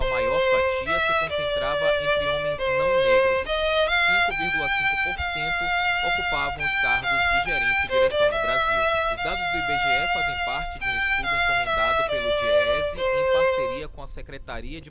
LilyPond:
\new Staff \with { instrumentName = "violin" } { \time 4/4 \tempo 4 = 139 c''2 e''4 d''4~ | d''2 c''2 | dis''4 f''4 g''2 | f''2.~ f''16 g''8.~ |
g''16 f''4 g''4 c''8 d''8 e''8.~ | e''4~ e''16 f''2~ f''8.~ | f''4 g''4 f''4 e''4 | d''2 c''2 | }